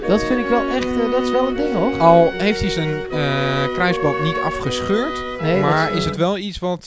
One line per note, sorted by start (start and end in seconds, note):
0.00 0.77 A#3
0.00 0.40 D#4
0.00 2.31 F#4
0.00 0.78 C#5
0.42 0.77 C#4
0.77 1.54 B3
0.77 1.54 D#5
1.54 2.31 A#3
1.54 2.33 C#4
1.54 3.08 F#5
2.31 3.08 F#3
2.31 5.38 F#4
2.31 3.09 A#4
3.09 3.85 B3
3.09 3.88 B4
3.09 3.86 D#5
3.85 4.62 A#3
3.85 4.63 C#5
4.63 5.40 B3
4.63 6.16 B4
4.63 5.38 D#5
5.38 5.78 A#3
5.38 6.15 G#4
5.38 6.15 E5
5.81 6.16 G#3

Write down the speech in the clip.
Dat vind ik wel echt, eh, dat is wel een ding hoor. al heeft hij zijn eh, kruisband niet afgescheurd, Nee, maar is het wel iets wat